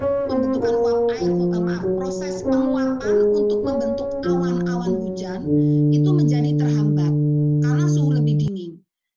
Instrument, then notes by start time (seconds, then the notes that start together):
tuba
0.00 C#4
0.29 C4
0.60 A#3
1.20 F3
1.82 F#3
2.44 C4
3.02 G#3
3.64 C#4
4.23 F3
4.84 F#3
5.43 D3